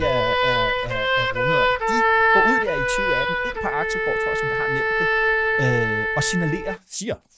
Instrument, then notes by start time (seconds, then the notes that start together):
oboe
0.00 B4
0.89 C5
1.34 B4
1.80 A4
2.66 B4
3.55 A4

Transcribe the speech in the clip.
er, er, er, er rundet af. De går ud der i 2018, ind på Akselborg, tror jeg også, vi har nævnt det, øh, og signalerer, siger